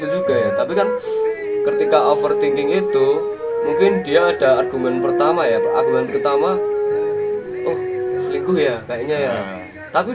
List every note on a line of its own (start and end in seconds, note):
0.00 0.67 C#5
0.68 1.02 B4
1.03 1.36 A4
1.36 3.38 G#4
3.38 4.04 A#4
4.04 4.38 G#4
4.39 4.73 F#4
4.74 5.40 F4
5.40 6.07 A#4
6.08 7.43 G#4
7.44 8.79 F#4